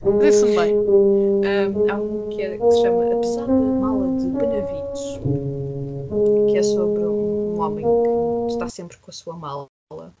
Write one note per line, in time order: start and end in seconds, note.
0.04 0.86 G#3
0.86 1.73 G3
1.73 2.60 G#3
2.60 3.46 A#3
3.46 4.33 C4
4.33 5.20 C#4
5.24 6.10 C#3
6.10 7.82 G#3
7.82 8.69 A#3